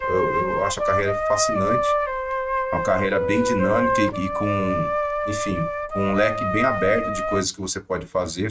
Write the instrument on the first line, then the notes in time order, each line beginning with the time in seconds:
flute
0.00 C5
0.77 D5
1.04 D#5
1.55 D5
2.06 C5
3.10 B4
3.59 C5
4.12 D5
5.89 D#5